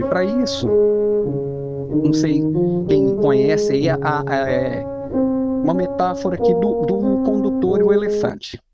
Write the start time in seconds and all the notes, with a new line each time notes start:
0.00 C#4
0.65 G#3
1.25 C#3
1.91 D#3
2.54 F3
2.87 G3
3.16 G#3
3.82 C#3
4.46 C#4
5.12 C4
5.72 C#4
6.39 A#3
7.02 C4
7.68 G#3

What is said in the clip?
E para isso, não sei quem conhece aí a, a, a, é, uma metáfora aqui do, do condutor e o elefante.